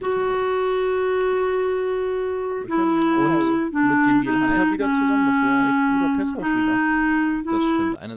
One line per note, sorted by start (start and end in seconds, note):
0.01 2.66 F#4
2.67 3.71 E4
3.71 4.23 D4
4.23 4.76 D#4
4.77 6.36 C#4
6.39 7.43 D#4
7.43 7.95 E4